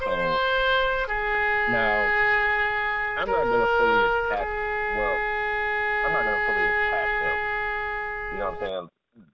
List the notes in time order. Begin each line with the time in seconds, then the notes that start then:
0.00 C5
1.08 G#4
3.27 A#4
4.37 G#4